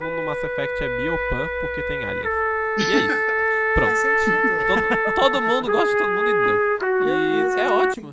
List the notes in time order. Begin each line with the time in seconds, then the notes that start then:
0.00 B4
2.24 A4
5.67 G#4
6.81 F#4